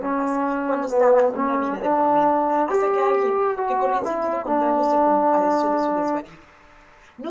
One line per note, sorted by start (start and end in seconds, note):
0.00 0.88 C#4
0.88 1.32 B3
1.35 1.80 C#4
1.80 2.69 D4
2.69 3.57 G4
3.57 4.01 F#4
4.04 4.46 E4
4.46 6.25 D4